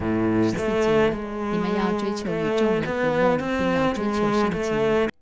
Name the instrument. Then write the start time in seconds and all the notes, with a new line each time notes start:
cello
0.00 A2
0.57 A3
1.12 G#3
2.26 A3
2.85 B3
3.39 C4
3.95 G#3
4.52 A3